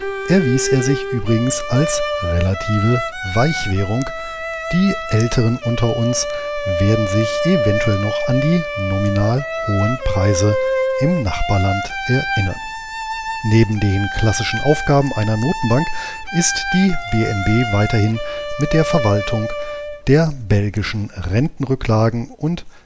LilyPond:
\new Staff \with { instrumentName = "violin" } { \time 4/4 \tempo 4 = 96 g'2 d''2 | e''4 fis''4 e''2~ | e''4 d''2.~ | d''2. e''4 |
c''2 f''4 g''4 | a''2 g''2 | a''2 g''4 f''4~ | f''4 d''2. | }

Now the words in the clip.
erwies er sich übrigens als relative Weichwährung. Die Älteren unter uns werden sich eventuell noch an die nominal hohen Preise im Nachbarland erinnern Neben den klassischen Aufgaben einer Notenbank ist die BNB weiterhin mit der Verwaltung der belgischen Rentenrücklagen und